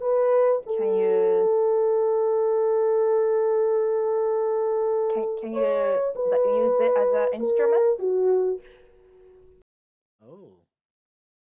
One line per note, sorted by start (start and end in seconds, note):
0.00 0.61 B4
0.66 5.52 A4
5.52 6.14 C#5
6.15 7.38 B4
7.39 7.99 A#4
7.99 8.60 F#4